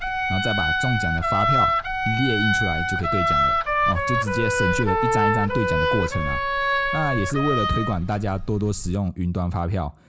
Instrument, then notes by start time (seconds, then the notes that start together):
oboe
0.00 F#5
1.21 E5
1.83 F#5
3.03 E5
3.65 D5
3.94 C#5
4.26 B4
4.86 A4
5.49 B4
6.10 C#5
7.34 D#5